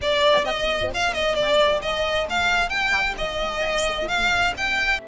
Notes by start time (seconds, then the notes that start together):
0.01 D5
0.44 D#5
0.94 F5
1.13 D#5
1.35 D5
1.82 D#5
2.29 F5
2.69 G5
3.17 D#5
4.08 F5
4.57 G5